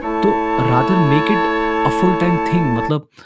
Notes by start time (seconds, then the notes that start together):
0.00 A3 E4 C#5 A5